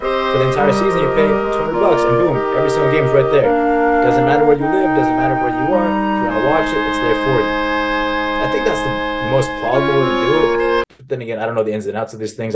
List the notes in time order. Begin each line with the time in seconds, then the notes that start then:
0.00 C4 G4 C5 D#5
0.57 G3 A#4
0.88 F3
1.15 G3
1.42 G#3
1.70 A#3 F4 D5
2.25 D#3 G4
2.31 D#5
3.42 A#3 D4 F5
4.58 D#4 G5
5.70 G3 A#5
6.29 G#3 C5 G#5
9.71 C#4 F4 C#5
10.00 C4
10.31 A#3
10.58 C5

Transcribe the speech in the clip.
For the entire season, you pay two hundred bucks, and boom, every single game's right there. Doesn't matter where you live, doesn't matter where you are. If you want to watch it, it's there for you. I think that's the most plausible way to do it. But then again, I don't know the ins and outs of these things.